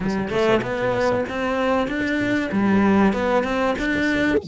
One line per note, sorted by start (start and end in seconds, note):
0.00 0.29 G3
0.29 0.61 A3
0.62 1.24 B3
1.29 1.87 C4
1.87 2.50 D4
2.51 3.13 G3
3.13 3.43 B3
3.43 3.75 C4
3.78 4.38 D4